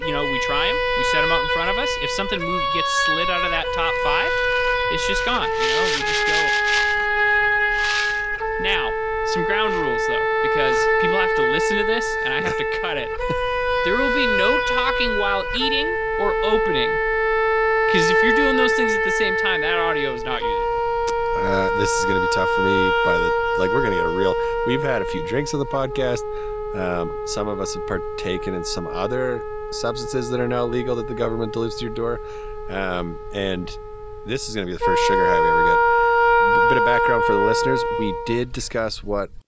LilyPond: \new Staff \with { instrumentName = "oboe" } { \time 4/4 \tempo 4 = 50 b'2 cis''4 b'4~ | b'8 a'8 gis'2 a'4~ | a'2. b'4~ | b'4 a'2.~ |
a'4 ais'2.~ | ais'4. gis'2~ gis'8~ | gis'1~ | gis'4 ais'2. | }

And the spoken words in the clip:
You know, we try them, we set them out in front of us. If something move gets slid out of that top five, it's just gone. You know, we just go. Now, some ground rules though, because people have to listen to this, and I have to cut it. There will be no talking while eating or opening, because if you're doing those things at the same time, that audio is not usable. Uh, this is going to be tough for me. By the like, we're going to get a real. We've had a few drinks on the podcast. Um, some of us have partaken in some other substances that are now legal that the government delivers to your door. Um, and this is going to be the first sugar high we ever get. Bit of background for the listeners: we did discuss what